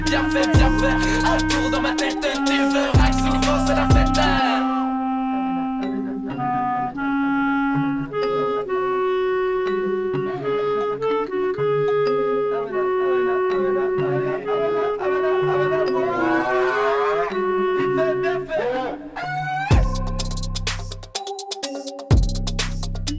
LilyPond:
\new Staff \with { instrumentName = "clarinet" } { \time 4/4 \tempo 4 = 104 dis'1 | cis'4 c'2.~ | c'2. b4 | cis'2 gis'4 fis'4~ |
fis'2 gis'4 a'8 fis'8 | gis'2 fis'2~ | fis'4 gis'4 fis'2 | e'8 fis'8 gis'4 fis'2 | }